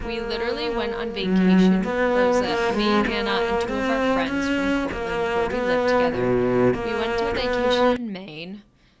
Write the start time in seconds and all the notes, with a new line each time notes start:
0.00 A#3
1.22 F#3
1.84 B3
2.44 A#3
2.74 G#3
3.07 A#3
3.68 C4
4.27 C#4
4.91 A#3
5.50 B3
6.13 B2
6.74 A#3
7.36 B3